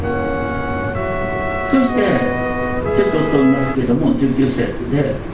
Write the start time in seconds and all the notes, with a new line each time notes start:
0.00 A#3 C#4 C#5 F#5
0.94 F#3 F#4 E5
1.88 B3 B4 D#5
2.82 G#3 G#4 E5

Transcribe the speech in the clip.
そして ちょっと飛びますけども19節で